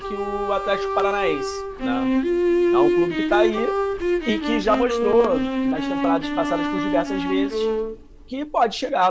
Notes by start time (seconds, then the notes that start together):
0.00 G4
1.79 C4
2.23 F4
3.10 D#4
3.29 F4
3.53 G4
4.00 F4
4.21 D#4
4.41 D4
4.66 C4
4.86 A#3
5.30 C4
5.75 C#4
6.21 D4
7.05 C#4
7.50 A3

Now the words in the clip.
que o Atlético Paranaense. Né? É um clube que está aí e que já mostrou nas temporadas passadas por diversas vezes que pode chegar